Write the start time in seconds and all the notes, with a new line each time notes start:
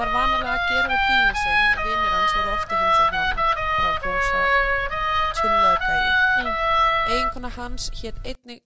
0.00 D#5
0.45 F5
0.88 G5
1.34 G#5
1.76 D#5
2.68 E5
3.12 F#5
3.36 E5
3.55 D#5
4.01 C#5
4.89 D#5
5.35 E5
5.79 F#5
6.44 E5